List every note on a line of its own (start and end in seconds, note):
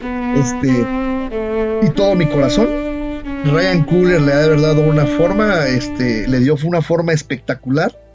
0.01 0.66 B3
0.66 1.30 C4
1.30 1.95 A3
1.95 3.24 D4
3.24 3.87 C#4
3.87 6.43 D4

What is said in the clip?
Este, y todo mi corazón. Ryan Cooler le ha de haber dado una forma, este, le dio una forma espectacular.